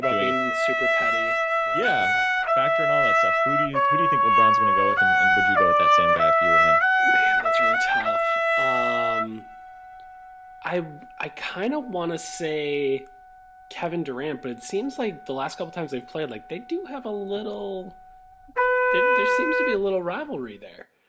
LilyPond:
\new Staff \with { instrumentName = "trumpet" } { \time 4/4 \tempo 4 = 97 e''2. fis''4 | e''2 cis''2 | fis''4 d''4 e''4 fis''4 | e''8 fis''16 g''16 e''2 fis''4~ |
fis''1~ | fis''1~ | fis''1~ | fis''2 b'2 | }